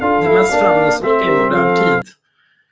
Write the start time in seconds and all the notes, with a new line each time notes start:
0.00 D4 F4 A4 F5
0.24 A3 E4
0.49 A#3 D4 D5
1.02 A3 C4 C5 E5
1.25 G3 A#4
1.50 F3 A4 F5